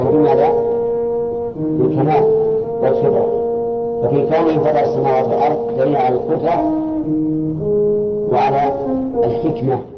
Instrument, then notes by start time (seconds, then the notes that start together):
tuba
0.02 A#3
1.54 D#3
2.10 A3
2.61 A#3
6.54 D#4
7.03 D#3
7.59 G#3
8.62 C#4
8.84 C4
9.13 A#3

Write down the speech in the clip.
بماذا؟ بالكمال والخبرة. ففي كونه فضل السماوات والأرض دليل على القدرة وعلى الحكمة